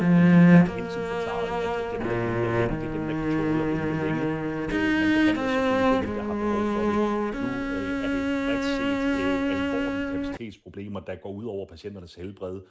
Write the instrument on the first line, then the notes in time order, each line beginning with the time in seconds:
cello
0.00 F3
0.66 A#3
2.03 A#2
2.69 D#3
4.71 D#4
5.35 C4
6.04 G#3
7.33 C#4